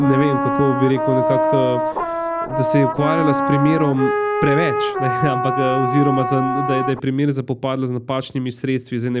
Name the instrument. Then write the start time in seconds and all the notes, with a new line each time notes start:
trombone
0.00 C#4
0.94 D#4
1.98 E4
2.49 D#4
2.95 C#4
3.97 G#4
4.94 F#4